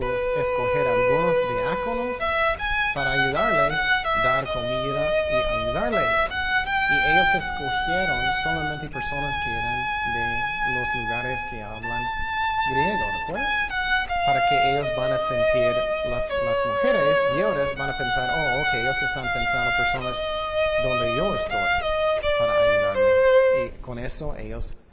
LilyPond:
\new Staff \with { instrumentName = "violin" } { \time 4/4 \tempo 4 = 81 b'2. e''8 gis''8 | fis''8 e''8 fis''8 e''8 dis''2 | e''8 fis''8 g''4 fis''2 | gis''1 |
a''2 gis''8 fis''8 f''4 | dis''2 cis''2 | fis''2 f''4 dis''4~ | dis''4 f''8 dis''8 d''4 c''4 | }